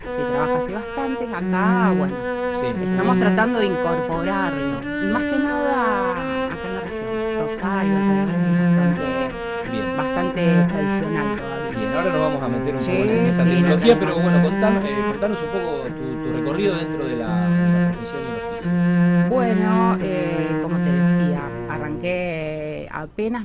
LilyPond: \new Staff \with { instrumentName = "cello" } { \time 4/4 \tempo 4 = 87 b4 ais4 fis4 b4 | fis4 b4 cis'4 d'4 | b4 c'8 ais8 a4 g4 | f4 c'8 ais8 c'4 f8 g8 |
gis8 ais8 c'4 c4 f4 | dis8 f8 g8 gis8 ais4 dis4~ | dis4 f4 ais4 f4 | fis4 dis4 f4 ais,4 | }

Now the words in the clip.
se trabaja hace bastante. Acá, bueno, Estamos tratando de incorporarlo. Ah, y más que nada acá en la región. Rosario, alrededores es bastante Bien. bastante tradicional todavía. Bien, ahora nos vamos a meter un poco en esta tecnología, pero bueno, eh, contanos un poco tu, recorrido dentro de la, de la profesión y el oficio. Bueno, eh, como te decía, arranqué apenas